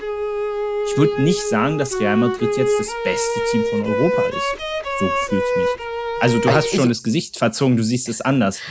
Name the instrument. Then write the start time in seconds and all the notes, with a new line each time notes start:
violin
0.00 G#4
1.90 F#4
2.39 G#4
2.87 A#4
3.84 B4
4.31 C#5
4.58 D#5
4.83 C#5
5.28 B4
5.77 A#4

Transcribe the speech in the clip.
ich würde nicht sagen, dass Real Madrid jetzt das beste Team von Europa ist. So gefühlsmäßig. Also du hast ich, schon das Gesicht verzogen, du siehst es anders.